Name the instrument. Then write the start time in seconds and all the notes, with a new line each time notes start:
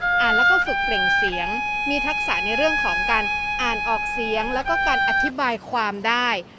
oboe
0.00 F5
0.65 G5
1.31 G#5
4.64 G5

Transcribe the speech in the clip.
อ่านแล้วก็ฝึกเปล่งเสียงมีทักษะในเรื่องของการอ่านออกเสียง แล้วก็การอธิบายความได้